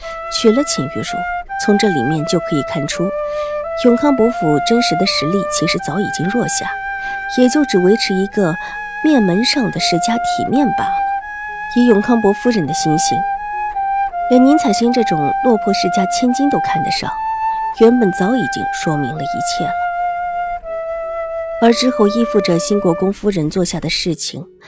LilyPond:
\new Staff \with { instrumentName = "flute" } { \time 4/4 \tempo 4 = 83 e''4. f''8 g''4 e''4 | d''4 e''4 f''4 d''4 | g''2.~ g''8 gis''8~ | gis''4. f''4 g''4 gis''8~ |
gis''4. g''4 gis''8 g''8 f''8~ | f''8 g''4 f''4 g''4 a''8~ | a''8 g''2 f''4.~ | f''8 e''4. d''2 | }